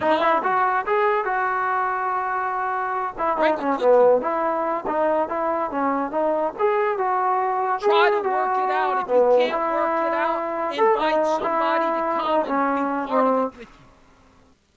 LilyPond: \new Staff \with { instrumentName = "trombone" } { \time 4/4 \tempo 4 = 142 dis'8 e'8 fis'4 gis'4 fis'4~ | fis'2.~ fis'8 e'8 | dis'8 cis'8 b4 e'4. dis'8~ | dis'8 e'4 cis'4 dis'4 gis'8~ |
gis'8 fis'2 gis'4 fis'8~ | fis'4. b4 e'4.~ | e'4. a'8 dis'4 e'4~ | e'4 dis'8 cis'4. c'4 | }